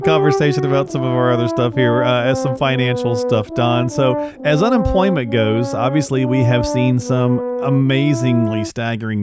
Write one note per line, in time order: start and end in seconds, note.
0.01 0.42 G4
0.42 0.86 F#4
0.87 1.72 E4
1.72 2.15 D4
2.16 2.59 C4
2.62 3.46 B3
3.46 3.89 E4
3.89 4.32 D4
4.37 5.21 C4
5.21 6.08 C#4
6.10 6.96 D4
6.96 7.83 B3
7.83 8.70 E4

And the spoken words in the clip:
conversation about some of our other stuff here, uh, as some financial stuff, Don. So, as unemployment goes, obviously we have seen some amazingly staggering